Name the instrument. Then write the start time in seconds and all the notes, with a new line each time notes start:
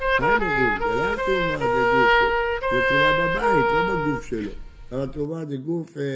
oboe
0.00 C5
0.21 A#4
0.39 G#4
0.80 A#4
1.17 C5
1.59 A#4
2.61 C5
3.41 A#4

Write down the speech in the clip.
הנאים, זה לאו תרומה דגופה, זה תרומה בבית, לא בגוף שלו. אבל תרומה דגוף